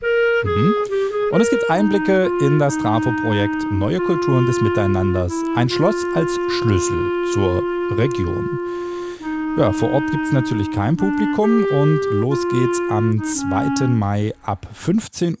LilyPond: \new Staff \with { instrumentName = "clarinet" } { \time 4/4 \tempo 4 = 137 ais'4 gis'4 g'8 gis'8 ais'4 | dis'4 f'4 dis'2~ | dis'4 f'2. | e'4 f'2.~ |
f'1~ | f'4 dis'2.~ | dis'4 d'4 g'2 | f'2 dis'8 cis'4. | }